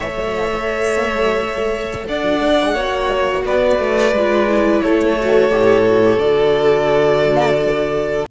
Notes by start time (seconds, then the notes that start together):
0.00 A3 A4 C#5 E5
2.07 D4 D5 F#5
2.73 A#3 F#4 C#5
3.45 B3 B4 D5
3.78 A3
4.12 G#3 F4
4.48 E4
4.81 A3 A4 C#5
5.20 F#4
5.49 A2 G4
5.85 F#4
6.04 G4
6.18 D3 F#4 D5